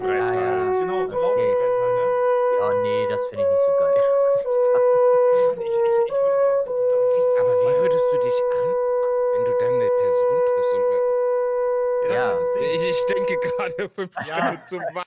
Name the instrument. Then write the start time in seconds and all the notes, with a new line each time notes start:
horn
0.00 F#4
1.12 B4
3.34 C#5
4.44 B4
5.57 A#4
6.09 C#5
6.66 B4